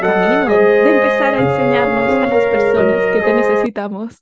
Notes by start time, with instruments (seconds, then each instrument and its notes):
0.00 tuba F#3, trombone A4, horn D#5, trumpet F#5
0.45 tuba G#3, trombone G#4, horn C5, trumpet D#5
1.37 tuba C#3, horn C#5, trumpet F5
1.83 tuba C#4
2.07 tuba C4
2.30 tuba A#3, trombone A#4
2.52 tuba G#3
2.76 tuba F#3, trumpet D#5
3.21 tuba G#3, trombone G#4, horn C5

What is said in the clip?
camino de empezar a enseñarnos a las personas que te necesitamos